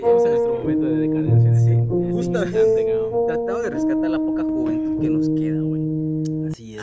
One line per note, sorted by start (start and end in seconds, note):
0.01 0.63 A#3
0.63 1.26 D#3
1.26 1.88 A#2
1.89 2.52 F3
2.52 3.11 A3
3.11 3.73 A#3
3.73 4.98 D#4
4.98 6.54 D#3